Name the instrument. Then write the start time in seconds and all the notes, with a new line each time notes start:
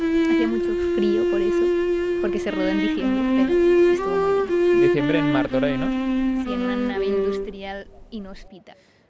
viola
0.00 E4
0.49 F4
2.49 D#4
2.99 C4
3.48 F4
3.97 G4
4.48 F4
4.97 D4
5.50 C4
6.45 B3
6.94 G3